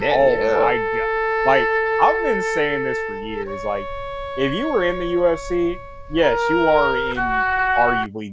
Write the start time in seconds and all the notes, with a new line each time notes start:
0.00 A4
3.46 C#5
6.22 A#4
7.15 F#4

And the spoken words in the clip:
that- oh yeah. my god! Like I've been saying this for years. Like, if you were in the UFC, yes, you are in arguably